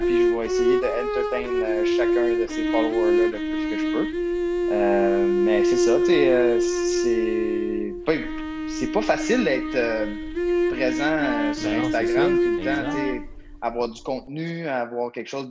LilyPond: \new Staff \with { instrumentName = "viola" } { \time 4/4 \tempo 4 = 145 f'4 fis'4 gis'4. fis'8 | f'2 dis'4 f'4 | dis'2 f'2~ | f'1~ |
f'2.~ f'8 dis'8~ | dis'1~ | dis'4 f'4 dis'4 d'4 | dis'4 f'4. dis'8 d'4 | }